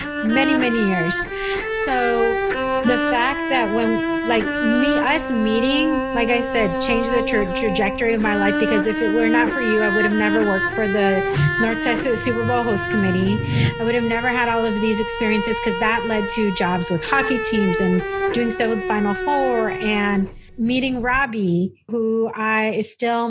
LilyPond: \new Staff \with { instrumentName = "cello" } { \time 4/4 \tempo 4 = 95 d'8 dis'8 f'4 g'8 a'8 g'4 | c'8 d'8 e'2 d'4 | c'1~ | c'4 d'4 dis'4 f'4 |
dis'8 f'8 g'4 f'8 dis'8 f'4~ | f'4 ais'2.~ | ais'2. a'4~ | a'8 g'8 fis'2. | }